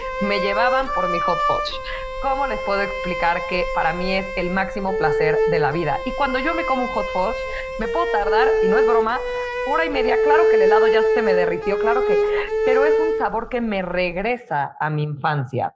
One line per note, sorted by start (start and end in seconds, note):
0.00 0.85 C5
0.85 1.70 D5
1.71 4.87 C5
4.87 5.72 A4
5.72 7.81 C5
7.81 8.23 A#4
8.23 9.07 A4
9.09 9.92 B4
9.92 11.61 A4
11.61 12.46 G#4
12.46 13.31 A4